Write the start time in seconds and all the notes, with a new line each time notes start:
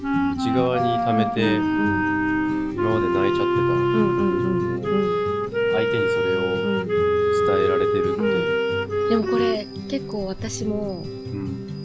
0.00 C#4
0.34 C4
0.69 A#3
1.38 D#4
2.74 F4
4.81 G#4
5.51 A#4
6.86 G#4
8.19 A#4
8.88 G#4
9.22 F#4